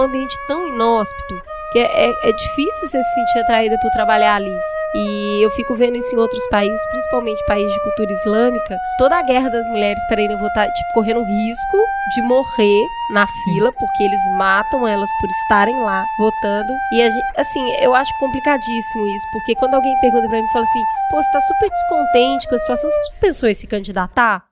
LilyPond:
\new Staff \with { instrumentName = "flute" } { \time 4/4 \tempo 4 = 83 cis''2 dis''2 | f''4 fis''8 f''8 dis''4 cis''4 | b'4 dis''4 d''4 dis''4 | fis''4 f''2. |
g''4 ais''2 g''4 | a''2. g''4 | a''2. g''4 | a''4 g''4 f''4 dis''8 d''8 | }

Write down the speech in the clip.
ambiente tão inóspito que é, é, é difícil você se sentir atraída por trabalhar ali. E eu fico vendo isso em outros países, principalmente países de cultura islâmica, toda a guerra das mulheres para irem votar, tipo, correndo risco de morrer na Sim. fila, porque eles matam elas por estarem lá votando. E, a gen- assim, eu acho complicadíssimo isso, porque quando alguém pergunta pra mim, fala assim, pô, você tá super descontente com a situação, você já pensou em se candidatar?